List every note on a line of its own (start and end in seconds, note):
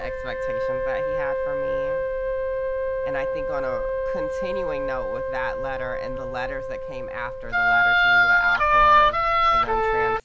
0.00 7.50 C5
7.51 8.58 F5
8.58 9.12 D5
9.12 9.66 E5
9.67 10.20 A4